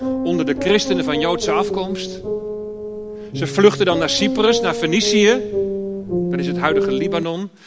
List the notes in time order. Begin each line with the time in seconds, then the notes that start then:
0.00 C4
0.57 C#4
0.85 C4
1.13 A#3
1.40 G#3
1.67 F#3
2.23 G#3
3.32 C#3
3.90 C#4
4.18 C4
4.44 A#3
5.00 G#3
5.51 G3
6.09 F3
6.68 G3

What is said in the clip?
onder de christenen van Joodse afkomst. Ze vluchtten dan naar Cyprus, naar Fenicië, dat is het huidige Libanon,